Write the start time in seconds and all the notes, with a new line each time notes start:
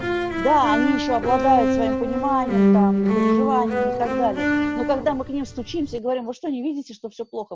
0.00 F4
0.30 E4
0.61 D4
1.24 C4
2.48 G3
3.09 A3
3.70 B3
4.06 C4
4.35 D4